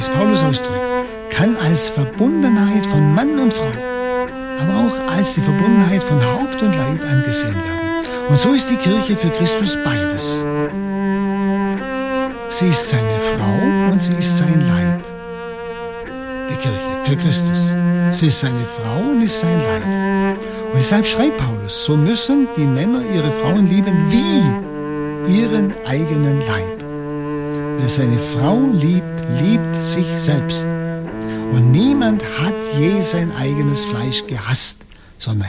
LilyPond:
\new Staff \with { instrumentName = "cello" } { \time 4/4 \tempo 4 = 56 c'8 b8 a4 g4 a8 b8 | c'4 g8 b8 c'8 d'8 e'8 b8 | c'8 a8 d'8 d8 g4 c'8 ais8 | a8 g8 f4 ais4 c'4 |
f4 ais4 a8 g8 a4 | ais4. a8 g4 d4 | a4 d2 e4~ | e4 a,4 a4 gis4 | }